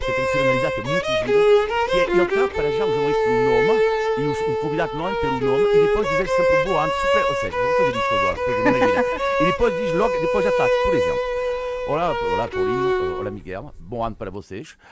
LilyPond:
\new Staff \with { instrumentName = "violin" } { \time 4/4 \tempo 4 = 144 c''2 cis''8 dis''8 gis'4 | ais'8 c''8 f'8 g'8 a'2~ | a'1 | ais'4 gis'4. cis''8 c''4 |
cis''2 b'4 cis''4 | b'2 cis''4 b'4~ | b'1~ | b'4 ais'4 fis'2 | }